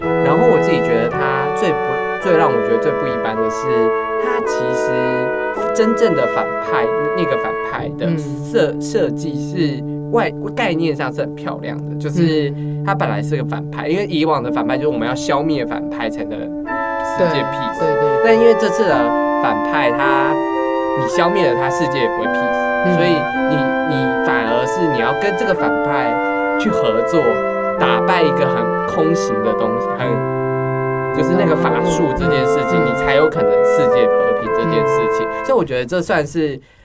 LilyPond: <<
  \new Staff \with { instrumentName = "trumpet" } { \time 4/4 \tempo 4 = 54 e''4 d''2 cis''4 | b'4 e''4 cis''4 fis''4~ | fis''1~ | fis''2. a''4~ |
a''2 ais''4 a''4 | g''2 a''8 g''8 f''4 | e''4 d''2 c''4~ | c''4 f''4 e''8 d''8 c''4 | }
  \new Staff \with { instrumentName = "horn" } { \time 4/4 gis'4 a'4 b'4 a'8. gis'16 | fis'4 b'4 a'2~ | a'1~ | a'1 |
cis''4 d''4. c''4. | d''4 c''8 ais'8 a'4. b'8 | c''2 b'4 g'4~ | g'4 a'4 b'4 a'4 | }
  \new Staff \with { instrumentName = "trombone" } { \time 4/4 b4 fis'4 e'2 | dis'4 e'2 d'4~ | d'1~ | d'2. e'4 |
a'8 g'8 f'4 g'4 f'4~ | f'4 e'2 d'4 | e'4 a'4 g'8 f'8 e'4~ | e'8 d'8 c'4 b4 e'4 | }
  \new Staff \with { instrumentName = "tuba" } { \time 4/4 e4 fis4 gis4 a4~ | a4 gis4 a4 d4~ | d1~ | d4 d'2 cis'4 |
a4 d'4 e'4 f'4 | b4 c'4 cis'4 d'4 | a8 g8 f4 g4 c4 | c'8 ais8 a4 gis4 a4 | }
>>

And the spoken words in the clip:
然后我自己觉得它最不最让我觉得最不一般的是，它其实真正的反派那那个反派的嗯。设设计是外概念上是很漂亮的，就是嗯他本来是个反派，因为以往的反派就是我们要消灭反派才能 世界 peace，对对，但因为这次的反派他 你消灭了他，世界也不会 peace，、嗯。所以你你反而是你要跟这个反派去合作，打败一个很空行的东西，很。就是那个法术这件事情，你才有可能世界和平这件事情，所以我觉得这算是